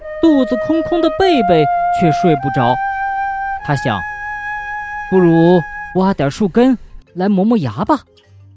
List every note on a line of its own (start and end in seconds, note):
0.00 1.19 D#5
1.19 2.38 F5
2.38 3.58 G5
3.58 5.98 G#5